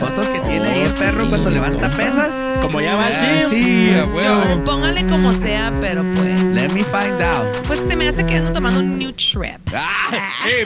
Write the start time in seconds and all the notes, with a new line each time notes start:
0.00 C4
0.47 C#4
1.33 C#3
1.82 C#4
2.26 C4
2.73 G#3
3.12 C#4
3.60 F#3
4.04 G#3
4.51 C#3
4.96 F#3
5.45 C#3
5.86 F#3
6.76 B3
7.68 B2
8.15 E3
8.55 F#3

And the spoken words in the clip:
fotos que tiene ahí oh, el perro sí, cuando levanta compa. pesas. Como ya va al gym. Sí, Pues a yo- huevo. póngale como sea, pero pues. Let me find out. Pues se me hace que ando tomando un new trip. Eh,